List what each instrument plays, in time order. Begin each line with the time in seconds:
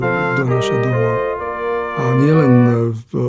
0.00 tuba F3, trombone C4, horn A4, trumpet F5
0.46 tuba G3, trombone G4, horn A#4, trumpet D#5
0.90 tuba A3, trombone F4, horn C5
1.37 tuba A#3, horn A#4, trumpet D5
2.30 tuba B3, trombone F#4, horn B4